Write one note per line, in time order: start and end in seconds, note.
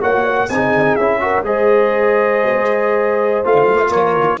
0.00 0.49 A#3
0.00 0.47 F#4
0.00 0.47 C#5
0.00 0.49 F#5
0.48 0.96 C4
0.48 0.99 D#4
0.48 1.19 G#4
0.48 0.95 G#5
0.95 1.42 C#4
0.95 1.19 E4
0.95 1.42 E5
1.19 1.43 F#4
1.19 1.45 A#4
1.42 3.43 G#3
1.42 3.44 G#4
1.42 3.90 C5
1.42 3.45 D#5
3.44 3.89 A3
3.44 4.37 F4
3.44 3.91 F5
3.89 4.36 A#3
3.89 4.37 A#4
3.89 4.37 C#5